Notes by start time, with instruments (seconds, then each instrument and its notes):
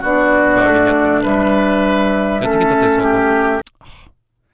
0.00 bassoon B3, clarinet D4, oboe F#4, flute D5
0.63 bassoon A3
1.22 bassoon G3, oboe B4, flute E5
2.41 bassoon A3, clarinet C#4, oboe A4
3.02 oboe G4